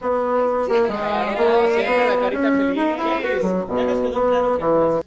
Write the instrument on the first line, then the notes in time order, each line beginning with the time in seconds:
bassoon
0.01 B3
0.68 A#3
0.88 G#3
1.37 A#3
1.85 B3
2.32 C#4
2.75 D#4
2.97 E4
3.22 F#4
3.42 F#3
3.67 B2
4.13 B3
4.59 E3